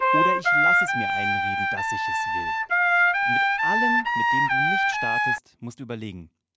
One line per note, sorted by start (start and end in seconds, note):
0.00 0.43 C5
0.44 0.87 F5
0.87 1.76 G5
1.77 2.66 A5
2.69 3.13 F5
3.13 3.58 G5
3.58 4.03 A5
4.04 4.48 A#5
4.48 4.92 G5
4.92 5.37 G#5